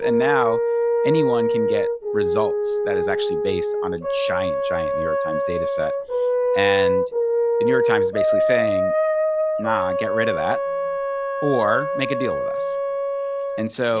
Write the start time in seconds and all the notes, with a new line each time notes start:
0.00 A#4
2.02 G#4
4.01 C#5
6.08 B4
7.11 A#4
8.13 D#5
9.64 C#5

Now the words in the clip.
and now anyone can get results that is actually based on a giant, giant New York Times data set." And the New York Times is basically saying, "Nah, get rid of that, or make a deal with us." And so,